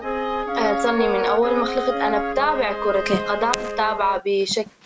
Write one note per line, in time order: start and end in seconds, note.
0.00 0.45 C4
0.00 0.94 G#4
0.00 0.45 D#5
0.00 0.47 G#5
0.45 0.92 C#4
0.45 1.39 C#5
0.45 0.94 F5
0.94 1.40 A#3
0.94 1.41 A#4
0.94 1.41 F#5
1.40 1.87 C4
1.40 4.20 G#4
1.40 2.12 D#5
1.40 1.65 G#5
1.65 1.88 F#5
1.88 2.35 C#4
1.88 2.34 F5
2.12 2.35 C#5
2.34 4.20 G#3
2.34 4.20 C5
2.34 4.20 D#5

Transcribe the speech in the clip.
آه، صارني من أول ما خلقت أنا بتابع كرة okay. القدم بتابعها بشكل